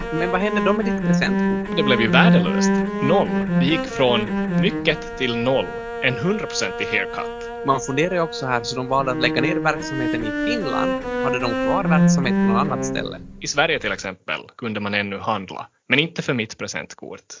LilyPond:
\new Staff \with { instrumentName = "cello" } { \time 4/4 \tempo 4 = 147 ais4 gis4 g8 f8 g4 | gis4 f4 g4 gis4 | g8 f8 c'8 ais8 gis8 g8 f8 dis8 | ais1~ |
ais1~ | ais2 dis2 | dis'4 d'4 c'4 b4 | c'4 f4 g4 c4 | }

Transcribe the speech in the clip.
Men vad hände då med ditt presentkort? Det blev ju värdelöst. Noll. Det gick från mycket till noll. En hundraprocentig haircut. Man funderar ju också här, så de valde att lägga ner verksamheten i Finland. Hade de kvar verksamhet på något annat ställe? I Sverige till exempel kunde man ännu handla, men inte för mitt presentkort,